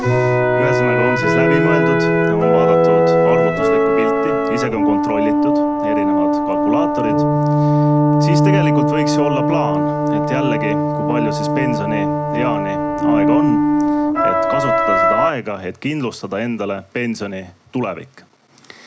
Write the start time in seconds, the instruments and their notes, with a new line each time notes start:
0.00 tuba B2, trombone D#4, horn F#4, trumpet B4
1.18 tuba E3, trombone E4, horn G#4
2.37 trombone B3, trumpet E5
3.54 tuba A3, trombone C#4, horn A4
4.70 trombone D4, tuba D4, trumpet F#5
7.09 tuba D3
12.98 tuba D4
14.13 tuba C#4, trombone E4, trumpet E5